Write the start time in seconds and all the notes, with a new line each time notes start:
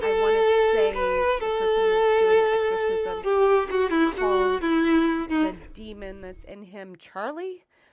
0.00 A4
0.94 B4
1.40 A4
3.23 G4
3.70 F#4
3.90 E4
4.17 F#4
4.61 E4
5.28 D#4